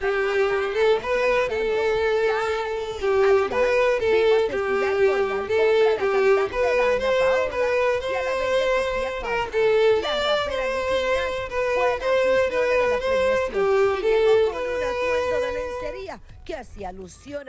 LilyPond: \new Staff \with { instrumentName = "violin" } { \time 4/4 \tempo 4 = 120 g'4. a'8 b'4 a'4~ | a'2 g'4 b'4 | a'4 g'2 a'4 | g'4 b'4 c''4 b'4 |
c''2~ c''8 ais'8 a'4 | d''4 c''2 b'4 | c''4 b'4 c''4 g'4 | a'4 b'2. | }